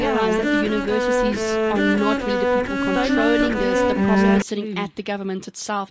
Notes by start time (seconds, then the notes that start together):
0.01 A3
0.43 D4
0.68 C#4
0.88 B3
1.35 A3
1.76 D4
1.98 C#4
2.20 B3
2.66 C#4
3.07 D4
3.53 B3
3.96 G3